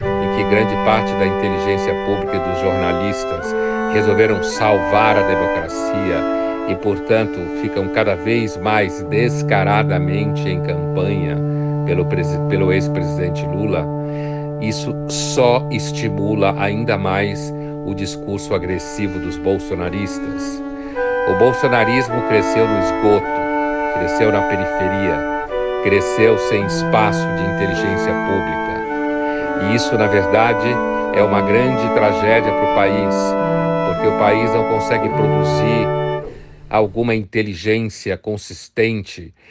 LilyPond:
<<
  \new Staff \with { instrumentName = "clarinet" } { \time 4/4 \tempo 4 = 53 d''2 e''4 fis''4 | g''4 e''4 fis''2~ | fis''1~ | fis''1~ |
fis''2~ fis''8 g''4 e''8~ | e''8 fis''2 d''4 g''8~ | g''4. fis''2 e''8~ | e''8 d''8 e''2 d''4 | }
  \new Staff \with { instrumentName = "flute" } { \time 4/4 b'2 c''2 | b'4 a'2.~ | a'1~ | a'1~ |
a'2~ a'8 b'4 a'8~ | a'2~ a'8 b'4.~ | b'8 a'2 b'4. | a'4 b'4 a'2 | }
  \new Staff \with { instrumentName = "horn" } { \time 4/4 g'2. a'4 | d'4 e'4 d'2~ | d'1~ | d'1~ |
d'2.~ d'8 e'8~ | e'8 d'2 fis'4 e'8~ | e'4. d'2~ d'8 | cis'8 d'4. cis'4 fis'4 | }
  \new Staff \with { instrumentName = "double bass" } { \time 4/4 g2 c'4 a4 | b4 cis'4 d'2 | d1~ | d1~ |
d8 d'4 cis'4 b4 cis'8~ | cis'8 d'2 b4 e8~ | e8 a4 d'8 cis'8 b8 a8 g8 | a8 fis8 g8 e8 a4 d4 | }
>>